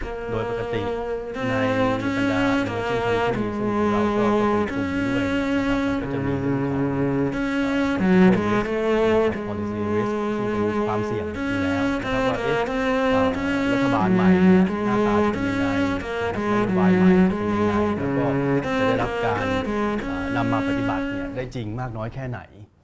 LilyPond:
\new Staff \with { instrumentName = "cello" } { \time 4/4 \tempo 4 = 90 ais2 c'4 cis'4 | ais4 gis2 cis'4~ | cis'4 cis2 cis'4 | fis8 gis8 a4 gis2~ |
gis4 cis'4 c'8 ais8 c'4 | cis'4 fis4 gis4 cis'4 | ais8 gis8 fis4 gis4 cis4 | c'8 ais8 c'8 gis8 cis'2 | }